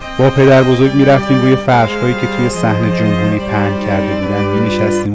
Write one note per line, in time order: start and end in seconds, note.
0.00 0.85 C4
0.00 0.85 C5
0.00 0.83 D#5
0.00 1.68 G5
0.83 1.67 G3
0.83 1.69 G4
0.83 1.68 D5
1.67 2.09 G#3
1.67 3.37 G#4
1.67 4.21 C5
1.67 2.52 F5
2.11 2.53 G3
2.53 3.38 F3
2.53 3.38 D#5
3.37 4.20 G3
3.37 3.77 G4
3.37 5.06 D5
3.77 4.19 D#4
4.20 5.05 G2
4.20 4.66 G4
4.20 5.05 B4
4.67 5.06 F4